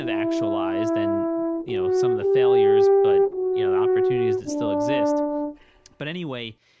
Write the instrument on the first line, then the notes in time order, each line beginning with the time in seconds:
horn
0.00 E4
1.67 F#4
2.20 G4
3.31 F#4
4.45 D4